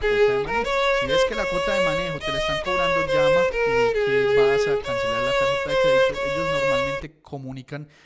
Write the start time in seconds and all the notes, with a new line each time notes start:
0.01 G#4
0.46 A#4
0.64 C#5
1.07 C5
1.32 C#5
2.20 D#5
2.64 C#5
3.07 C5
3.52 A#4
3.94 G#4
4.84 C#5
5.68 C5
6.13 C#5